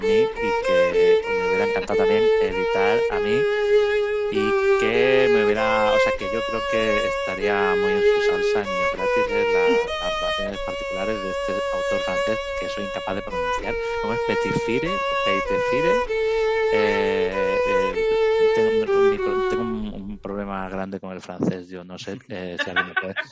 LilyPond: \new Staff \with { instrumentName = "violin" } { \time 4/4 \tempo 4 = 97 a'8 ais'8 c''8 a'8 ais'4 a'4 | ais'4 gis'2 g'4 | gis'4 c''4 cis''2 | gis'2 cis''8 b'8 ais'4 |
dis''4 cis''2.~ | cis''4. b'8 ais'2 | cis''4 b'4 a'2 | b'4 a'4. g'8 fis'4 | }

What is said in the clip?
mí y que me hubiera encantado también editar a mí y que me hubiera, o sea, que yo creo que estaría muy en su salsa en Niño Gratis es las relaciones particulares de este autor francés que soy incapaz de pronunciar, como es Petifire o Peitefire. Eh, eh, tengo, tengo un, problema grande con el francés, yo no sé eh, si alguien me puede,